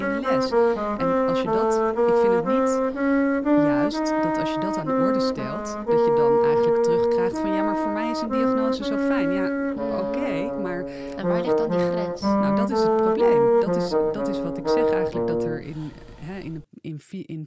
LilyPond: \new Staff \with { instrumentName = "bassoon" } { \time 4/4 \tempo 4 = 123 cis'8 c'8 ais8 gis8 c'4 a4 | ais4 c'4 cis'4 d'4 | dis'2 c'4 gis4 | ais2. dis'4~ |
dis'4 c'4 cis'2 | cis2. f8 dis8 | f4 g4 a4 ais4 | f8 dis8 cis4 dis4 ais,4 | }